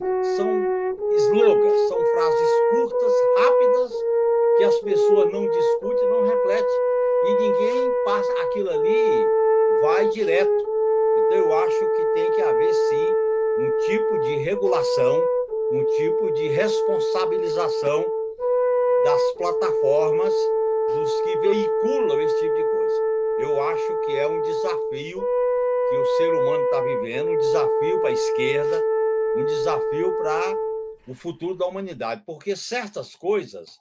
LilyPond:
\new Staff \with { instrumentName = "horn" } { \time 4/4 \tempo 4 = 62 fis'4 gis'4 ais'4 b'4 | ais'4 gis'8 ais'8 b'2~ | b'4 a'4. gis'8 a'4~ | a'2. b'4 |
a'2. b'4 | a'1~ | a'2 b'2 | a'1 | }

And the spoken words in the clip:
são slogans, são frases curtas, rápidas, que as pessoas não discutem, não refletem. E ninguém passa aquilo ali vai direto. Então, eu acho que tem que haver, sim, um tipo de regulação, um tipo de responsabilização das plataformas, dos que veiculam esse tipo de coisa. Eu acho que é um desafio que o ser humano está vivendo, um desafio para a esquerda, um desafio para o futuro da humanidade, porque certas coisas